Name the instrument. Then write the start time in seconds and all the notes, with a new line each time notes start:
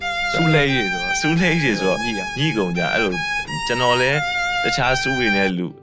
violin
0.01 F5
0.67 G5
1.36 G#5
2.75 G5
3.12 G#5
3.47 A#5
4.12 F5
4.83 G5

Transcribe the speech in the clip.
စူးလေးတွေဆိုတော့စူးလေးတွေဆိုတော့ညှိတာညှိကုန်ကြအဲ့လိုကျွန်တော်လည်းတခြားစူးတွေနဲ့လူ